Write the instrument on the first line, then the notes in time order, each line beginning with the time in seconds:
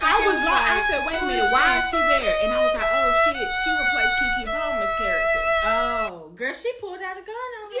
violin
0.00 G#5
1.12 F#5
1.92 E5
2.22 D#5
2.80 E5
3.34 F#5
4.45 E5